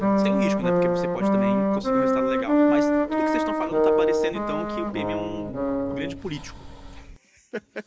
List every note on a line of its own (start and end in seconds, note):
0.00 0.61 G3
0.61 1.19 F3
1.19 1.81 G3
1.83 2.45 C4
2.46 3.08 D4
3.08 3.70 D#4
3.70 4.32 D#3
4.33 4.92 G#3
4.92 5.52 G#2
5.52 6.14 C#3